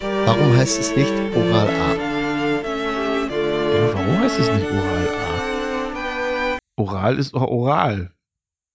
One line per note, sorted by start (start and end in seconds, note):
0.00 0.67 G3
0.00 0.33 G4
0.00 0.67 A#4
0.00 0.64 D5
0.33 0.63 F4
0.63 0.98 A3
0.63 1.29 E4
0.63 2.95 A4
0.63 1.30 C#5
0.98 1.31 G3
1.31 1.64 F3
1.31 1.64 F4
1.31 1.65 D5
1.64 1.98 E3
1.64 1.95 C#4
1.64 1.98 E5
1.95 2.62 D3
1.95 2.61 D4
1.95 2.63 F5
2.62 3.28 A3
2.62 3.30 C#4
2.62 3.28 E5
2.95 3.28 G4
3.28 3.95 D3
3.28 3.94 A3
3.28 3.95 F4
3.28 3.94 D5
3.94 4.60 A3
3.94 4.60 C#4
3.94 5.93 A4
3.94 4.60 E5
4.60 6.58 D4
4.60 5.26 D4
4.60 5.92 F#5
5.27 5.92 C4
5.92 6.58 B3
5.92 6.59 B4
5.92 6.59 G5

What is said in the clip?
Warum heißt es nicht Oral A? Ja, warum heißt es nicht Oral A? Oral ist doch oral.